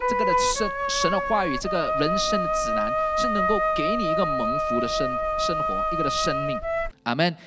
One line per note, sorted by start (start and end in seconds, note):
0.00 0.54 B4
0.54 1.62 C#5
1.62 6.61 D#5
6.61 6.88 E5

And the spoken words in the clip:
这个的神神的话语，这个人生的指南，是能够给你一个蒙福的生生活，一个的生命。阿门。